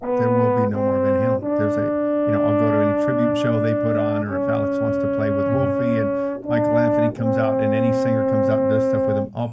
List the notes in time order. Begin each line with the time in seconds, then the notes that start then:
0.02 B3
0.72 C4
1.41 D4
4.27 C#4
6.43 D4
7.15 C4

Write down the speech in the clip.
There will be no more Van Halen. There's a you know I'll go to any tribute show they put on, or if Alex wants to play with Wolfie and Michael Anthony comes out and any singer comes out and does stuff with him, I'll